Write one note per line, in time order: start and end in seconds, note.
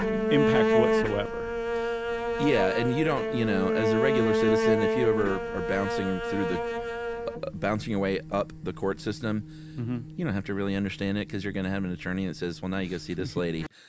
0.00 1.05 A3
1.07 3.15 A#3
3.15 5.26 A3
5.27 7.35 A#3
7.35 13.67 D#3